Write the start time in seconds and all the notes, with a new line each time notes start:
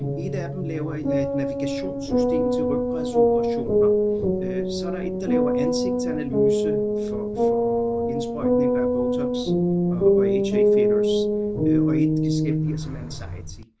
0.00 C#3
1.04 C#4
2.11 B3
3.12 A#3
3.67 G#3
4.22 F#3
5.26 B3
6.31 G#3
7.36 A#3
8.42 B3
9.46 F3
9.99 G3
10.50 G#3
11.57 D#3